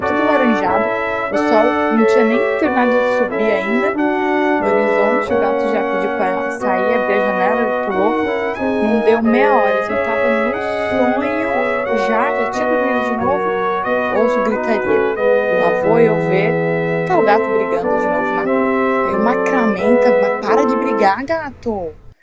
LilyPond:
<<
  \new Staff \with { instrumentName = "trumpet" } { \time 4/4 \tempo 4 = 91 d''4 e''4 fis''4 e''4 | d''4 e''4 fis''4 e''4 | fis''2 dis''2 | fis''4 gis''4 dis''4 e''4 |
fis''4 e''4 fis''8 e''8 dis''4 | cis''4 dis''8 cis''8 b'4 dis''4 | e''2. d''4 | e''4 d''4 e''4 a'4 | }
  \new Staff \with { instrumentName = "horn" } { \time 4/4 a'2 d''4 cis''4 | b'4 a'8 g'8 fis'4 b'4 | cis''2 b'2 | ais'4 gis'8 ais'8 c''4 cis''4 |
dis''4 cis''2 b'4 | ais'4 b'4 fis'4 b'8 a'8 | gis'2 a'4. g'8~ | g'4 a'4 b'4 e'4 | }
  \new Staff \with { instrumentName = "trombone" } { \time 4/4 fis'4 e'4 a'4. g'8 | fis'4 e'4 d'2 | cis'2 fis'2~ | fis'8 e'8 dis'4 gis'2~ |
gis'2 fis'2~ | fis'4. e'8 dis'8 cis'8 b4~ | b2 c'4 d'4 | c'2 b4 c'4 | }
  \new Staff \with { instrumentName = "tuba" } { \time 4/4 d'4 cis'4 d'4 a4 | b4 cis'4 d'4 gis4 | ais2 b2 | dis'8 cis'8 c'8 ais8 gis4 cis'4~ |
cis'8 c'8 cis'8 b8 ais4 b4 | fis4 b4. a8 gis8 fis8 | e2 a4 b4 | c'4 fis4 gis4 a4 | }
>>